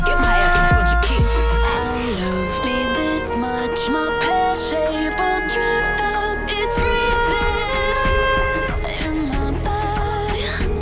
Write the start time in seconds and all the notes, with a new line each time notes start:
0.00 F4
1.07 A#4
2.21 C5
3.28 A#4
4.92 G#4
6.59 A#4
7.67 C5